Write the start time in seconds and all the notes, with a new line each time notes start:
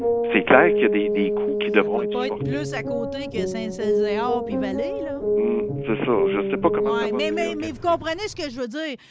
0.00 A#3
0.48 G#3
2.40 C#3
2.84 C#4
3.35 F#3
3.79 G#3
4.26 A#3
4.51 C4
4.73 C#4
5.20 G#3
5.68 C#3
6.15 G3
6.62 G#3